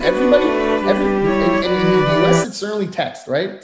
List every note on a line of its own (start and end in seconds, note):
0.00 0.41 B3
0.00 1.23 D4
0.00 0.82 F#4
0.00 1.22 B4
0.41 0.80 A3
0.80 1.62 G3
0.80 1.64 G4
1.23 1.64 E4
1.23 1.64 C#5
1.64 2.05 F#3
1.64 2.05 F#4
1.64 2.45 B4
1.64 2.45 D5
2.05 2.45 E3
2.05 2.45 G4